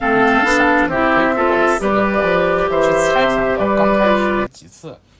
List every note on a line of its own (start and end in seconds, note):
0.00 0.43 A3
0.00 0.45 C4
0.00 0.89 A4
0.00 0.90 F5
0.43 0.87 B3
0.43 0.90 D4
0.87 1.76 C4
0.87 1.35 E4
0.87 1.34 G4
0.87 1.79 E5
1.35 1.78 F4
1.35 1.80 A4
1.78 2.22 G3
1.78 4.02 G4
1.78 2.70 B4
1.78 2.69 D5
2.22 2.67 F3
2.69 3.13 E3
2.69 3.58 C5
2.69 3.56 E5
3.14 3.59 C3
3.56 4.47 G3
3.56 4.47 B4
3.56 4.46 D5
4.03 4.47 F4